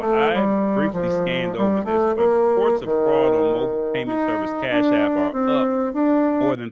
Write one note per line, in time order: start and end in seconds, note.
0.00 0.31 A3
0.33 0.93 G3
0.93 1.55 F3
1.57 1.84 G3
1.84 2.15 A3
2.16 2.79 A#3
2.85 4.05 D#3
4.05 4.68 D#4
4.70 5.32 D4
5.32 5.93 C4
5.93 6.55 D4